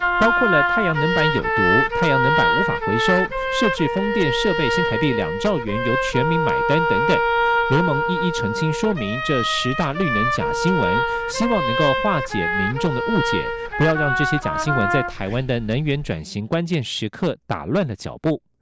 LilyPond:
\new Staff \with { instrumentName = "oboe" } { \time 4/4 \tempo 4 = 127 f'2 ais'4 a'4 | ais'2 a'4 c''4 | ais'1 | c''4 ais'2.~ |
ais'2. dis''4~ | dis''4 d''4 ais'2 | c''2 gis'4 ais'4~ | ais'4 gis'8 fis'4 dis'8 f'4 | }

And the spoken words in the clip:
包括了太阳能板有毒、太阳能板无法回收、设置风电设备新台币两兆元由全民买单等等。联盟一一澄清说明这十大绿能假新闻，希望能够化解民众的误解，不要让这些假新闻在台湾的能源转型关键时刻打乱了脚步。